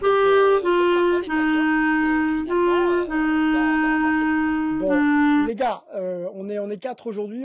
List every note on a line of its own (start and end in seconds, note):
0.01 0.62 G4
0.62 1.23 F4
1.26 2.46 D#4
2.46 3.06 F4
3.06 4.86 D#4
4.86 5.48 D4